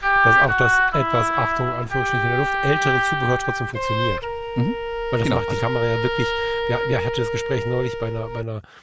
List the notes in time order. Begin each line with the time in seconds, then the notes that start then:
0.01 G4
0.47 F#4
0.91 E4
1.89 G4
3.74 C5
4.22 A#4